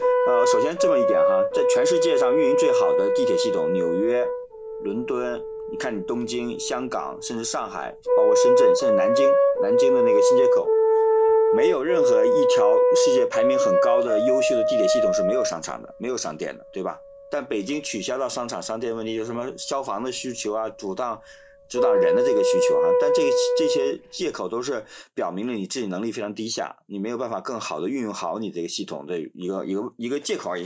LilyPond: \new Staff \with { instrumentName = "horn" } { \time 4/4 \tempo 4 = 80 b'4 cis''4 b'2~ | b'2 a'2~ | a'2~ a'8. b'4 cis''16~ | cis''8. b'4. a'4. b'16~ |
b'4.~ b'16 cis''4 dis''4~ dis''16~ | dis''8. cis''2.~ cis''16~ | cis''1~ | cis''4 b'2. | }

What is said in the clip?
呃，首先这么一点哈，在全世界上运营最好的地铁系统，纽约、伦敦，你看你东京、香港，甚至上海，包括深圳，甚至南京，南京的那个新街口，没有任何一条世界排名很高的优秀的地铁系统是没有商场的，没有商店的，对吧？但北京取消到商场商店问题，有什么消防的需求啊，阻挡阻挡人的这个需求哈？但这这些借口都是表明了你自己能力非常低下，你没有办法更好的运用好你这个系统的一个一个一个借口而已。